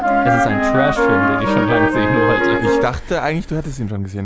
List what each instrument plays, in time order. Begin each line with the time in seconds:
0.00 clarinet G#3, bassoon C#4, oboe F4, flute F5
0.24 clarinet A#3, oboe G4
0.47 bassoon G#3, clarinet C4, oboe G#4, flute D#5
0.73 oboe F#4
0.94 bassoon A#3, clarinet C#4, oboe F4, flute C#5
1.19 bassoon G#3
1.43 bassoon G3, clarinet D#4, oboe A#4
1.66 bassoon D#3, oboe G4
1.90 bassoon G#3, oboe G#4, flute C5
2.14 bassoon A#3
2.36 bassoon C#4, clarinet F4, flute A#4
2.60 bassoon A#3, clarinet C#4, flute C5
2.74 flute C#5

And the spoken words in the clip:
es ist ein Trash-Film, den ich schon lange sehen wollte. Ich dachte eigentlich, du hättest ihn schon gesehen.